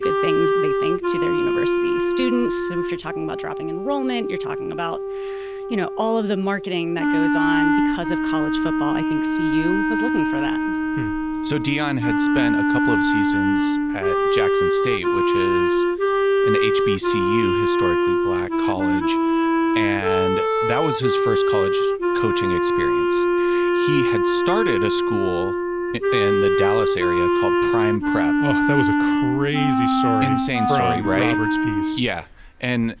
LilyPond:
\new Staff \with { instrumentName = "clarinet" } { \time 4/4 \tempo 4 = 60 g'4 f'2 g'4~ | g'2. d'4 | dis'1 | d'2 g'4 f'4 |
g'4 f'4. e'16 d'16 e'4 | a'4 g'4 f'2~ | f'2 g'4 f'4 | d'4. c'4 b8 dis'4 | }